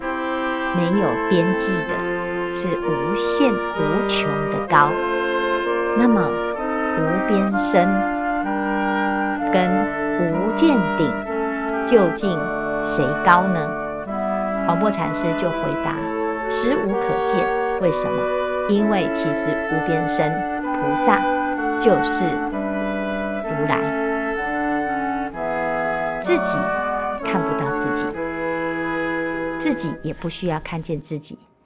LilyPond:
<<
  \new Staff \with { instrumentName = "flute" } { \time 4/4 \tempo 4 = 64 c''2. d''4 | dis''4 c''4 d''4 dis''4 | f''4 g''4 f''8 e''4.~ | e''4 d''2 e''4~ |
e''4 cis''4 fis''4 d''4 | e''4 fis''4 g''4 fis''4 | e''2 fis''4 e''4 | d''4 cis''4 b'2 | }
  \new Staff \with { instrumentName = "oboe" } { \time 4/4 g'4 a'2 ais'4~ | ais'4 c''4. ais'8 a'8 g'8 | f'4 ais'4 a'4 ais'4 | a'8 g'8 fis'2 e'4 |
b'4 a'4 cis''4 b'4 | a'2 b'4 fis'4 | b'4 a'2 gis'4 | fis'4 e'8 fis'8 gis'2 | }
  \new Staff \with { instrumentName = "clarinet" } { \time 4/4 e'2 f'2 | g'4 f'2 dis'4 | d'1 | cis'4 a2 b8 cis'8 |
d'8 e'4 fis'8 g'4 fis'4 | e'4 d'2.~ | d'4 cis'4 d'8 cis'8 b4 | a8 b8 cis'8 d'8 e'2 | }
  \new Staff \with { instrumentName = "bassoon" } { \time 4/4 c'4 a4 f4 ais4 | g4 a4 ais4 c'4 | d'4 g4 d4 g4 | a4 d2 g4 |
gis4 a4 ais4 b4 | cis'4 d'4 b4 a4 | g4 a4 d4 e4 | fis8 gis8 a4 e2 | }
>>